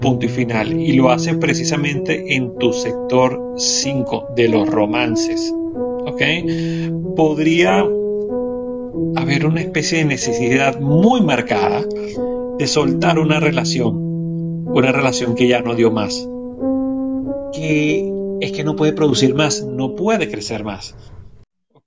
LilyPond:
\new Staff \with { instrumentName = "tuba" } { \time 4/4 \tempo 4 = 94 b,4 e2 fis4 | b2 cis'4 dis'4 | e'4 b4 e4 fis4 | gis4 b4 e4 fis4 |
ais4 b4 gis4 b4 | e2. b4~ | b2 c'4 cis'4 | g2 gis2 | }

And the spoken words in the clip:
punto y final, y lo hace precisamente en tu sector 5 de los romances. ¿Ok? Podría haber una especie de necesidad muy marcada de soltar una relación, una relación que ya no dio más, que es que no puede producir más, no puede crecer más. ¿Ok?